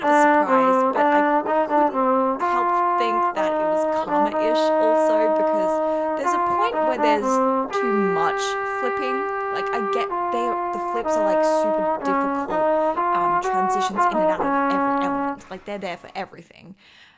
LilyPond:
\new Staff \with { instrumentName = "trombone" } { \time 4/4 \tempo 4 = 125 d'4 c'4 d'4 dis'8 d'8 | c'4 f'2 dis'4~ | dis'8 d'8 dis'2.~ | dis'4 f'4 dis'8 d'8 c'4 |
g'1~ | g'4 f'2 dis'4~ | dis'4 cis'4 dis'4 f'4 | fis'4 f'8 dis'8 cis'2 | }